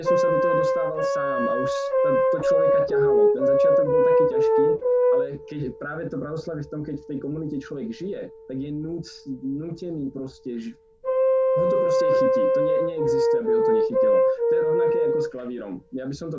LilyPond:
\new Staff \with { instrumentName = "horn" } { \time 4/4 \tempo 4 = 125 c''2 cis''2 | c''4 cis''4 gis'4 cis''4 | b'4 a'4 b'4 a'4~ | a'1~ |
a'1~ | a'2. c''4~ | c''2. ais'4 | a'4 c''4 ais'2 | }